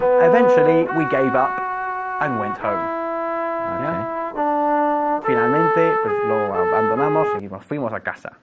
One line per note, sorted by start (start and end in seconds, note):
0.00 0.85 B3
0.85 2.59 F#4
2.61 4.35 E4
4.35 5.22 D4
5.24 6.07 A4
6.07 6.50 G#4
6.54 6.96 A4
6.96 7.39 G#4